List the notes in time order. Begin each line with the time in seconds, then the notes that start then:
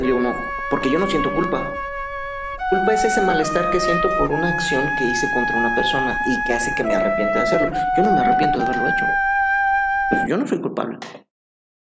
0.02 C#5
2.58 F#5
3.42 D#5
4.29 G#5
6.83 E5
7.71 F#5
8.58 G5